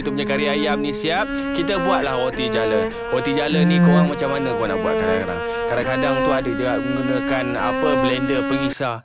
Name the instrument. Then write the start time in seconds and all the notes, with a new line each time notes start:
cello
0.02 G#3
1.17 C#4
1.72 C4
2.03 A#3
2.35 A3
2.91 A#3
3.51 F3
4.09 A#3
4.67 A3
5.21 A#3
5.84 C4
6.40 C#4
7.58 C4
8.14 C#4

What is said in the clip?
kita punya kari ayam ni siap kita buatlah roti jala. Roti jala ni korang macam mana korang nak buat kadang-kadang? Kadang-kadang tu ada juga menggunakan apa blender pengisar.